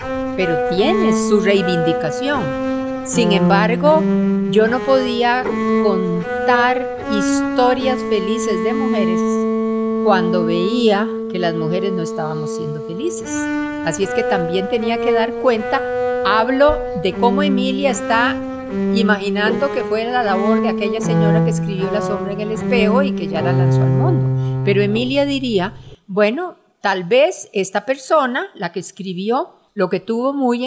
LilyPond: \new Staff \with { instrumentName = "double bass" } { \time 4/4 \tempo 4 = 77 c'8 b8 a4 b4 c'4 | f4 g4 gis4 a4 | b4 cis'4 a2~ | a1~ |
a4 d'4 b4 ais4 | b2 g4 c'4 | g4 gis4 a4 e4 | fis4 g4 c2 | }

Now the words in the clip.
Pero tiene su reivindicación. Sin embargo, yo no podía contar historias felices de mujeres cuando veía que las mujeres no estábamos siendo felices. Así es que también tenía que dar cuenta, hablo de cómo Emilia está imaginando que fue la labor de aquella señora que escribió La sombra en el espejo y que ya la lanzó al mundo. Pero Emilia diría, bueno, tal vez esta persona, la que escribió, lo que tuvo muy